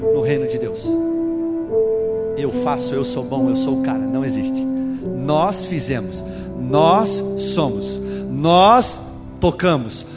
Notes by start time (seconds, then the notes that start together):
0.00 A3
0.84 E4
1.69 A3
2.51 B3
3.34 C4
5.03 F#3
6.68 G3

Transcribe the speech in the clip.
no reino de Deus. Eu faço, eu sou bom, eu sou o cara. Não existe. Nós fizemos. Nós somos. Nós tocamos,